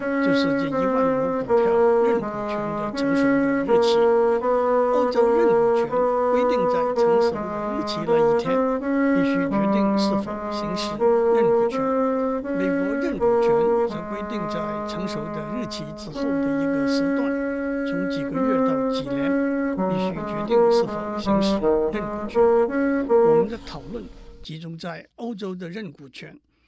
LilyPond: \new Staff \with { instrumentName = "bassoon" } { \time 4/4 \tempo 4 = 82 cis'4 c'4 ais4 gis4 | cis'4 ais4 b4 ais4 | b4. ais8 gis4 ais8 c'8 | cis'4 g4 gis4 ais4 |
c'4 cis'4 ais4 gis4~ | gis2 cis'2~ | cis'4 c'4 cis'4 fis8 gis8 | ais8 gis8 g8 dis8 gis8 ais8 cis'8 ais8 | }